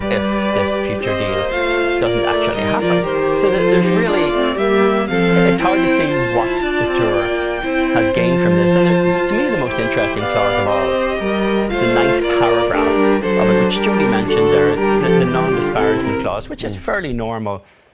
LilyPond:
<<
  \new Staff \with { instrumentName = "violin" } { \time 4/4 \tempo 4 = 118 d''2 dis''4 f''4 | d''4 dis''8 d''8 c''2 | d''4 e''4 f''4 g''4 | a''2 g''2 |
a''2. g''4 | f''4 dis''2 f''4 | d''4 ais'4 c''4 ais'4 | a'4 ais'8 a'8 g'4 a'8 ais'8 | }
  \new Staff \with { instrumentName = "violin" } { \time 4/4 b'2 c''2 | ais'2. a'8 g'8 | f'4 g'4 a'4 c''4~ | c''4 d''2 c''4~ |
c''1 | d''4 c''4 ais'4 c''4 | ais'4 d'4 a'4 g'4 | fis'4 g'4. f'8 e'4 | }
  \new Staff \with { instrumentName = "viola" } { \time 4/4 g'2. f'4~ | f'4 dis'8 f'8 g'4 f'8 dis'8 | d'8 c'8 ais4 c'4 e'4 | f'2. e'4 |
f'2. g'4~ | g'2. f'4~ | f'4 g'4 d'2~ | d'2 g4 c'4 | }
  \new Staff \with { instrumentName = "cello" } { \time 4/4 g2 c'8 ais8 a4 | ais8 a8 g8 f8 dis4 f4 | ais8 a8 g4 f4 c'4 | f'8 e'8 d'8 c'8 ais4 c'4 |
f2 f'4 e'4 | b4 c'4 g4 a4 | ais4 a8 g8 fis4 g4 | d4 g8 f8 e8 d8 c4 | }
>>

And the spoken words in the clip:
if this future deal doesn't actually happen. So there's really, it's hard to see what the tour has gained from this. And there, to me, the most interesting clause of all is the ninth paragraph of it, which Jodi mentioned there, the, the non disparagement clause, which mm. is fairly normal